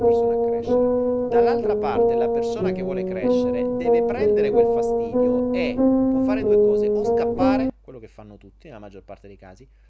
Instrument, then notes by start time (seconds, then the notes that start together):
tuba
0.00 A#3
0.67 B3
1.30 A#3
1.62 G#3
1.95 A#3
2.59 F#3
3.22 B3
3.84 A#3
4.18 G#3
4.52 A#3
5.12 B3
5.77 C4
6.42 G#3
7.04 A#3
7.39 C4